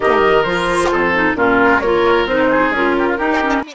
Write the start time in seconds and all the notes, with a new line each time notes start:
0.00 D#3 G4 A#4 D#5
0.43 F3 F4 C5
0.91 F2 A4
1.14 D#4
1.35 A#2 C#4 F4 A#4
1.80 A#3 F4 A#4 C#5
2.25 C4 D#4 C5
2.50 G#4
2.71 C#4 F4 A#4
2.98 G4
3.08 F4
3.17 D#4 G4
3.41 C#4